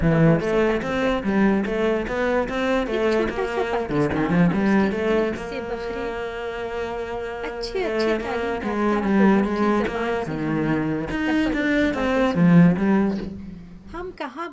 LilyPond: \new Staff \with { instrumentName = "cello" } { \time 4/4 \tempo 4 = 146 e4 a4 c'4 g4 | a4 b4 c'4 a4 | ais4. d8 dis8 f8 g4 | a4 ais2.~ |
ais2. a4 | ais4 gis4 g4 gis4 | ais4 dis2 dis'4 | d'4 c'4 f4 g4 | }